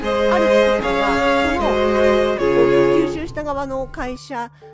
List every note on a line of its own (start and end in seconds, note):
0.00 0.80 G#3
0.00 1.56 G#4
0.00 0.81 C5
0.00 0.81 D#5
0.81 1.58 C#4
0.81 1.59 C#5
0.81 1.59 F5
1.58 2.36 G#3
1.58 2.38 F#4
1.58 2.39 C5
1.58 2.37 D#5
2.37 3.17 C#3
2.37 3.16 F4
2.37 3.17 G#4
2.37 3.15 C#5